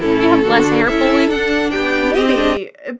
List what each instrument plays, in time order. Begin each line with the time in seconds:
0.00 cello A2, viola C#4, violin E4 A4
0.43 cello D3, viola D4, violin F#4
0.86 cello C#4, viola E4, violin A4 E5
1.28 cello D4, viola D4, violin F#5
1.70 cello B3, violin G4 G5
2.14 viola C4, cello C4, violin D#5
2.35 viola D4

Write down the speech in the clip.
If you have less hair pulling, Maybe